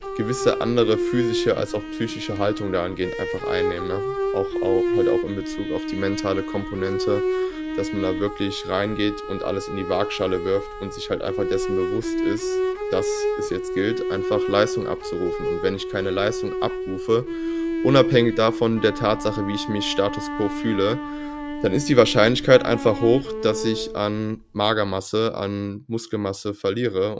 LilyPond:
\new Staff \with { instrumentName = "viola" } { \time 4/4 \tempo 4 = 80 g'4 f'4 dis'2 | ais'8 gis'8 g'4 f'4 dis'4~ | dis'4 fis'4 dis'4 gis'4~ | gis'2. fis'4 |
e'8 fis'8 gis'4 fis'2 | gis'4 fis'2 e'4~ | e'4 d'2.~ | d'2 cis'4 a4 | }